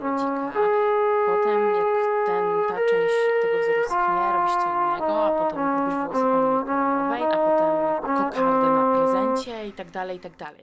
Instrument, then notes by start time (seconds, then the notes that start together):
trombone
0.00 C#4
0.54 G#4
2.76 A#4
3.89 F4
4.99 D#4
5.54 C#4
6.12 C4
6.65 C#4
7.18 D#4
8.05 C#4
8.34 C4